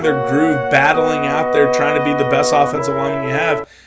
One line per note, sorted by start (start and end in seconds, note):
0.00 0.91 A#3
0.00 2.74 F#4
0.00 0.94 C#5
0.00 0.93 F#5
0.93 2.75 B3
0.93 2.74 B4
0.93 2.73 D#5
2.73 3.64 C#4
2.73 3.64 E4
2.73 3.20 A#4
2.73 3.64 E5
3.20 3.64 A4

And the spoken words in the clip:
their groove, battling out there, trying to be the best offensive lineman you have.